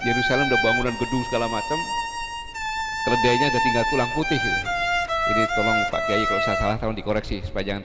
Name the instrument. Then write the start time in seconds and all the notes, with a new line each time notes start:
violin
0.00 G5
0.86 A#5
2.54 A5
4.21 G5
4.65 F5
5.08 E5
5.48 F5
5.92 E5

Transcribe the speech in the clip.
Yerusalem udah bangunan gedung segala macam keledainya udah tinggal tulang putih gitu. ini tolong Pak Kiai kalau saya salah tolong dikoreksi supaya jangan